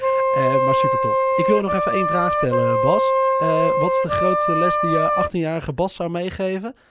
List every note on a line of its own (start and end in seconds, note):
0.00 1.62 C5
1.66 2.47 D5
2.50 4.07 C5
4.07 5.29 D5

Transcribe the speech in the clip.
Eh, maar super tof. Ik wil nog even één vraag stellen, Bas. Eh, wat is de grootste les die je 18-jarige Bas zou meegeven...